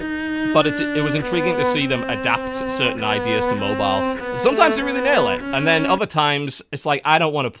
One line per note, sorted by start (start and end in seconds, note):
0.00 0.58 D#4
0.58 1.18 D4
1.21 1.79 B3
1.79 2.99 C4
2.99 3.57 B3
3.57 4.17 C4
4.19 4.49 B3
4.49 4.79 A3
4.79 5.39 B3
5.40 5.98 C#4